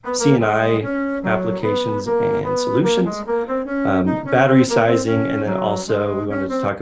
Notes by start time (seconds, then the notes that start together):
0.04 B3
0.19 A#3
0.40 G#3
0.81 C#4
1.23 F#3
1.61 B3
2.05 A#3
2.43 B3
2.82 A#3
3.04 G#3
3.26 A#3
3.47 C4
3.65 C#4
4.05 D#4
4.25 C#4
4.46 C4
4.69 A#3
4.85 C4
5.05 C#4
5.45 F#3
5.87 G#3
6.29 C#4
6.48 C4